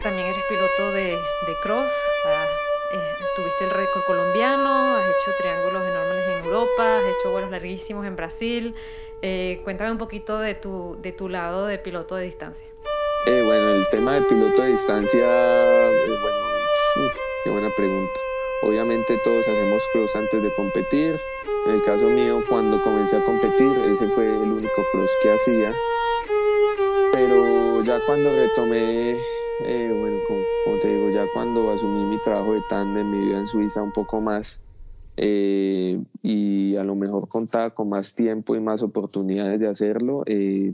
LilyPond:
\new Staff \with { instrumentName = "violin" } { \time 4/4 \tempo 4 = 56 cis''4 d''2 cis''4~ | cis''2 b'4 a'4~ | a'1 | d''4 g'4 c''4 d''4 |
c''1 | gis'4 g'2 c''4 | ais'8 gis'8 g'4 a'4 ais'4~ | ais'1 | }